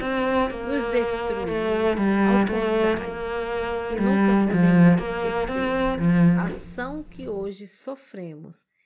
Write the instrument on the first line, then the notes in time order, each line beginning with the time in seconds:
cello
0.00 C4
0.50 A#3
1.47 A3
1.97 G3
2.48 A3
2.97 A#3
3.98 G3
4.52 F3
4.98 A#3
5.47 C4
5.98 F3